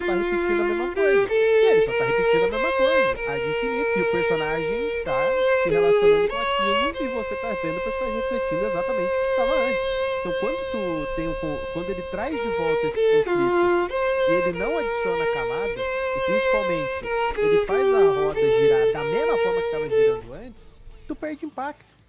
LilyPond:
\new Staff \with { instrumentName = "violin" } { \time 4/4 \tempo 4 = 95 f'4. g'8 a'4 ais'4 | c''4 ais'2. | c''4 gis'4 cis''4 c''4~ | c''1~ |
c''2.~ c''8 ais'8~ | ais'8 a'8 f'4 c''4 ais'4~ | ais'4 c''2 ais'8 gis'8 | g'4 a'4 ais'4. a'8 | }